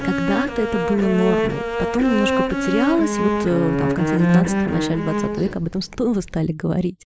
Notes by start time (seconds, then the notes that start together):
0.00 C#4
0.48 A#3
1.01 A3
1.50 A#3
2.02 C4
2.50 C#4
2.98 G#3
3.49 C#3
3.97 D#3
4.19 F3
4.47 G3
4.68 D#3
4.95 G#3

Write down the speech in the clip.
Когда-то это было нормой. Потом немножко потерялось, вот э, там в конце 19-го, начале 20 века об этом снова стали говорить.